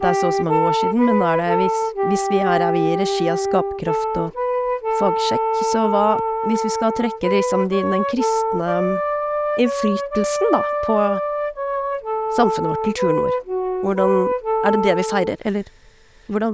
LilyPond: \new Staff \with { instrumentName = "saxophone" } { \time 4/4 \tempo 4 = 125 g'4 a'4 b'4 a'4 | g'1 | a'4 b'4 a'2~ | a'2. b'4 |
cis''4 a'4 d''2 | cis''4 d''2. | cis''4 a'2 b'4 | fis'4 b'4 a'2 | }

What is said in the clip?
det er så og så mange år siden, men er det, hvis, hvis vi her er vi i regi av Skaperkraft og fagsjekk, så hva Hvis vi skal trekke liksom de, den kristne innflytelsen, da, på samfunnet vårt, kulturen vår, hvordan Er det det vi feirer, eller hvordan,